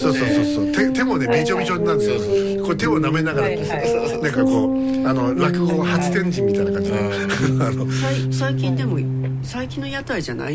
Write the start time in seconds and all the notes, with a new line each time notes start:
0.00 C4
0.26 D4
0.76 C4
1.25 A#3
1.77 G#3
2.27 G3
2.81 D#3
3.32 G#3
3.81 A#3
4.35 C4
5.34 F3
6.36 G3
7.38 C3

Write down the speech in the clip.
そうそうそうそう。手もねビチョビチョになるんだよこれ手を舐めながらこうなんかこうあの落語初天神みたいな感じで。最近でも最近の屋台じゃない？